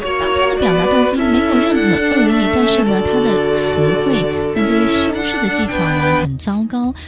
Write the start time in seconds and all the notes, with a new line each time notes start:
0.00 A#3 F#4 C#5
0.56 B3 B4 D5
1.14 C#4 E4 A4 E5
1.73 D4 F#5
2.00 D4
2.28 A3 E5
2.57 C#4
2.85 D3 F#4 D5
4.55 C#4 E4 E5
5.13 D4 F#5
5.67 B3 B4 G5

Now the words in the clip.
当他的表达动机没有任何恶意，但是呢，他的词汇跟这些修饰的技巧呢很糟糕。